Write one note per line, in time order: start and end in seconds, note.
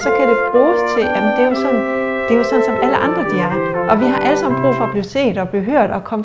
0.00 0.53 A3
0.00 1.01 F4
0.00 0.50 C5
0.00 0.50 F5
0.50 1.01 A#3
0.50 0.99 A#4
0.50 1.01 D5
1.00 1.48 B3
1.00 1.52 D4
1.00 1.49 D5
1.00 1.51 G5
1.48 2.22 C4
1.48 2.50 G4
1.48 3.25 C5
1.48 2.98 E5
2.28 2.46 B3
2.46 2.71 A3
2.46 3.22 A4
2.76 3.01 G3
2.98 3.24 F3
2.98 3.48 D5
3.22 3.49 D3
3.22 3.34 G4
3.22 3.51 B4
3.38 3.50 F4
3.49 3.73 E3
3.49 3.74 G4
3.49 3.73 C5
3.49 3.98 C5
3.73 3.98 F3
3.73 3.87 F4
3.73 3.98 A4
3.88 4.00 E4
3.98 4.48 G3
3.98 4.45 D4
3.98 4.97 G4
3.98 4.48 B4
4.45 4.98 C3
4.45 4.94 E4
4.45 4.99 C5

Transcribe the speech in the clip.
så kan det bruges til, jamen det er jo sådan, det er jo sådan, som alle andre de er. Og vi har alle sammen brug for at blive set og blive hørt og komme